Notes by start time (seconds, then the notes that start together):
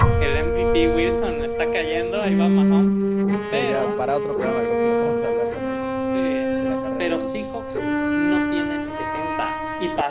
0.00 A#3
2.21 G3
3.32 G#3
4.44 A#3
5.54 C4
7.77 D4
8.88 D#4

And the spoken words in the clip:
el MVP Wilson está cayendo, ahí va Mahomes. Sí, ya para otro programa creo que lo podemos hablar también. Sí, de la carrera pero Seahawks no tiene defensa y